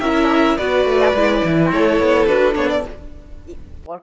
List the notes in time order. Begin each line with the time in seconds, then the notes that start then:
0.00 C#4 E4 A#4 E5
0.57 B3 F#4 B4 D5
0.85 A3
1.13 G#3 E4
1.44 E3
1.71 A3 A4 C#5
2.00 B3
2.26 D4 F#4 B4
2.52 B3 D4 C#5
2.69 D5